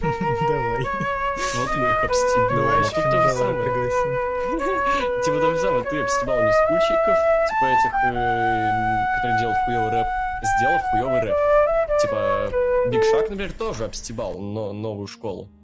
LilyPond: \new Staff \with { instrumentName = "flute" } { \time 4/4 \tempo 4 = 144 ais'2 cis''2 | dis''4 b'4 cis''4 dis''4 | b'2. cis''4 | b'2 cis''4 dis''4 |
e''2 a''4 g''8 fis''8~ | fis''1~ | fis''4 g''4 fis''8 e''8 d''4 | e''8 d''8 cis''4 b'4 a'4 | }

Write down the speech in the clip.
Давай. Вот мы их обстебем. Давай а еще тут то же самое. пригласим. Типа то же самое, ты обстебал нескульчиков, типа этих, э, которые делают хуёвый рэп, сделав хуёвый рэп. Типа, Биг Шаг, например, тоже обстебал но, новую школу.